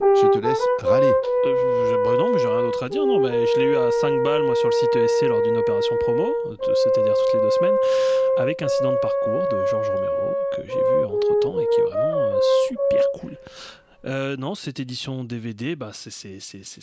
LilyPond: \new Staff \with { instrumentName = "horn" } { \time 4/4 \tempo 4 = 146 g'4 a'8 b'8 c''4 b'4~ | b'2. g'4 | ais'1~ | ais'1 |
c''1~ | c''4 cis''2.~ | cis''2 c''4 gis'4 | ais'4 dis''8 cis''8 c''4 cis''4 | }